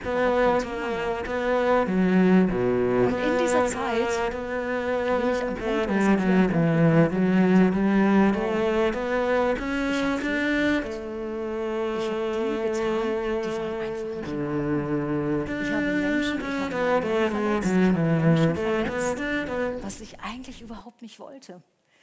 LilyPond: \new Staff \with { instrumentName = "cello" } { \time 4/4 \tempo 4 = 97 b4 ais4 b4 fis4 | b,4 b4 ais4 b4~ | b4 a8 g8 fis8 e4 fis8~ | fis8 g4 a4 b4 cis'8~ |
cis'8 d'4 a2~ a8~ | a2. d4~ | d4 d'4. cis'8 b8 a8 | gis8 fis8 e4 a8 b8 d'8 b8 | }